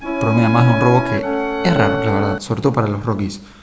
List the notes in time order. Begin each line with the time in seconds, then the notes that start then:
0.00 C#4 E4 C#5 G#5
1.19 A3 C#4 F#5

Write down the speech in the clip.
promedian más de un robo que es raro, la verdad, sobre todo para los Rockies.